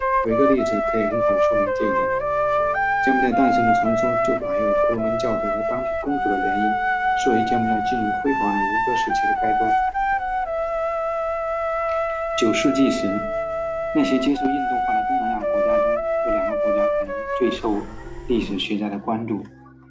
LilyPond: \new Staff \with { instrumentName = "flute" } { \time 4/4 \tempo 4 = 109 c''8 d''8 e''4 d''4 c''4 | d''4 g''4 f''4 e''4 | d''4 e''2 fis''4~ | fis''2. a''4~ |
a''8 g''8 fis''4 g''8 fis''8 e''4~ | e''1~ | e''2 fis''2 | d''4 e''4 d''4 cis''4 | }